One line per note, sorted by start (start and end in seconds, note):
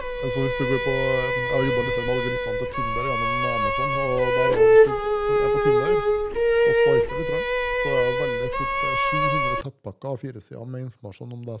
0.00 2.71 B4
2.73 4.18 C#5
4.18 4.54 B4
4.55 4.87 A4
4.87 6.32 G#4
6.35 7.07 A#4
7.08 8.52 B4
8.52 9.60 C#5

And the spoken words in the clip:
altså hvis du går på, jeg har jobba litt med algoritmene til Tinder gjennom Amazon. og der er jo, Hvis du er på Tinder og swiper litt, så er det veldig fort eh, 700 tettpakker av fire sider med informasjon om deg